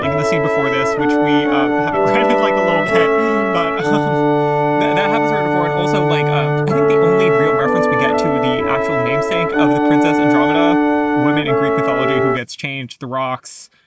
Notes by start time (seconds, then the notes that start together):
0.00 C#4 E4 A4 E5
0.95 D4 F#5
1.43 C#4
1.67 D4
1.92 G3 B4 E5
2.88 A3 C#4 A4
3.79 D3 D4 F#5
6.69 A3 C#4 E5
7.63 B3 D4 D5
8.12 E5
8.58 C#4 E4
9.52 D4 F#5
11.42 A3 C#4 E5
11.95 G4